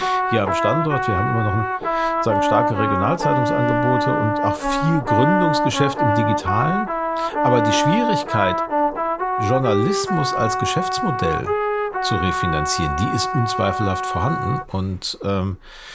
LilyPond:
\new Staff \with { instrumentName = "trombone" } { \time 4/4 \tempo 4 = 131 fis'4 e'4 fis'2 | e'4 d'4 cis'4 d'4~ | d'2 cis'4 d'4~ | d'8 cis'8 d'4 fis'4 e'4 |
d'2 e'4 d'8 e'8 | fis'4 g'4 fis'2~ | fis'4 gis'4 fis'2~ | fis'1 | }